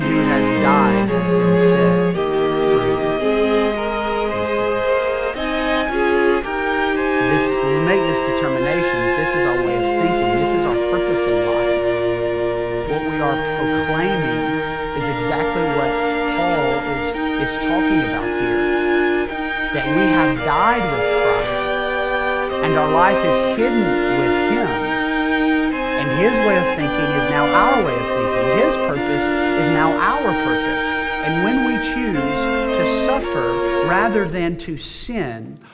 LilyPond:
<<
  \new Staff \with { instrumentName = "violin" } { \time 4/4 \tempo 4 = 56 c''4 cis''4 dis''2~ | dis''4 gis''4 g''8 gis''8 ais''4 | gis''4 f''4 d''2 | g''2 f''2 |
g''4 gis''4 g''4 f''4 | g''4 dis''4 f''4 g''4 | gis''4 g''8 f''8 dis''4 f''4 | g''2 f''8 dis''8 cis''4 | }
  \new Staff \with { instrumentName = "violin" } { \time 4/4 dis'4 gis'4 g'4 gis'8 ais'8 | c''4 dis''8 gis'8 ais'8 c''4.~ | c''2 ais'2~ | ais'1~ |
ais'2~ ais'8 c''8 d''4~ | d''4 c''4 ais'2 | c''4 d''4 c''4 ais'4~ | ais'2 c''4 ais'4 | }
  \new Staff \with { instrumentName = "viola" } { \time 4/4 c'8 ais8 gis4 ais4 c'8 gis'8~ | gis'4 dis'8 f'8 g'2 | f'1 | dis'2 d'2 |
dis'4 f'4 dis'4 ais'8 gis'8 | g'2 f'4 dis'4~ | dis'4 d'4 g'4 f'4 | dis'2 c'4 f'4 | }
  \new Staff \with { instrumentName = "cello" } { \time 4/4 gis8 g8 f4 dis4 gis4~ | gis8 ais8 c'8 cis'8 dis'4 e'4 | f'4 gis4 ais4 ais,4 | dis2 ais2 |
dis'4 d'4 dis'4 ais4 | b4 c'4 d'4 dis'4 | c'4 b4 c'4 d'4 | dis'2 a4 ais4 | }
>>